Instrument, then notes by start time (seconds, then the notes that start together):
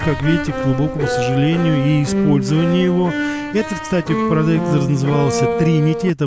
double bass
0.00 D#4
0.22 D4
0.48 C4
1.02 B3
1.56 C4
2.04 G3
2.54 C4
3.07 D4
3.55 D#4
4.08 A3
4.54 F3
5.09 A#3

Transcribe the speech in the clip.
как видите, к глубокому сожалению, и использование его. Этот, кстати, проект назывался «Тринити». Это